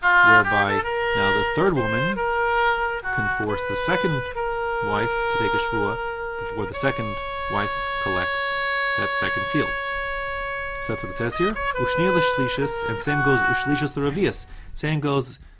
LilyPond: \new Staff \with { instrumentName = "oboe" } { \time 4/4 \tempo 4 = 138 f'4 g'8 a'8 ais'2 | c''4 ais'2 fis'4 | b'2 ais'2~ | ais'2.~ ais'8 cis''8~ |
cis''1~ | cis''1~ | cis''2 dis''8 cis''8 b'4~ | b'4 ais'4 fis'2 | }